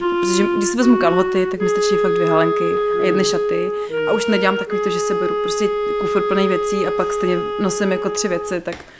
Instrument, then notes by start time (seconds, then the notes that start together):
clarinet
0.00 F4
0.78 F#4
1.56 G#4
3.89 A#4
4.67 G#4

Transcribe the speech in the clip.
protože když si vezmu kalhoty, tak mi stačí fakt dvě halenky a jedny hmm. šaty mm. a už nedělám takový to, že si beru prostě kufr plný věcí a pak stejně nosím jako tři věci, tak